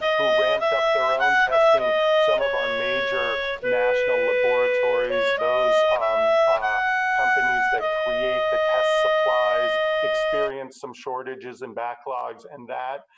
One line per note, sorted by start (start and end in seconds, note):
0.01 0.59 D#5
0.59 1.19 E5
1.19 1.49 F#5
1.50 1.79 E5
1.79 2.39 D#5
2.39 3.59 C#5
3.62 5.10 B4
5.10 5.38 C#5
5.38 5.98 D#5
5.99 6.59 E5
6.61 7.79 F#5
7.79 10.49 D#5